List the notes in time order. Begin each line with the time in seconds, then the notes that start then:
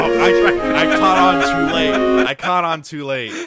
0.00 A#3 F4 A#4 C#5
0.55 C4 D#4 G#4 D#5
1.13 C#4 F5
1.70 G#3 C4 D#5
1.96 F#4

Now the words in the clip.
Oh, I, was I, trying to, I caught on too late. I caught on too late.